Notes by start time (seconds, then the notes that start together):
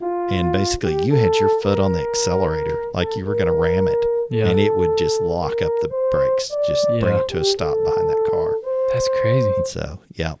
0.00 F4
0.82 G4
1.09 A4
1.61 A#4
2.97 A4
3.24 A#4
4.30 A4
5.40 A#4
5.90 C5
6.49 D5
7.02 C5
7.30 G4
7.57 A4
8.62 C5